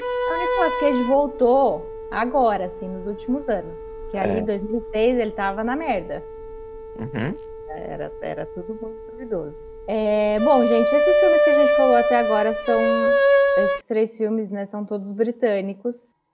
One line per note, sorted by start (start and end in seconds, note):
0.00 1.13 B4
1.13 10.36 A4
10.37 12.65 D5
12.65 13.80 C#5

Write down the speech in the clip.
O Nicolas Cage voltou agora, assim, nos últimos anos. Que ali, em é. 2006, ele tava na merda. Uhum. Era, era tudo muito duvidoso. É, bom, gente, esses filmes que a gente falou até agora são. Esses três filmes, né, são todos britânicos.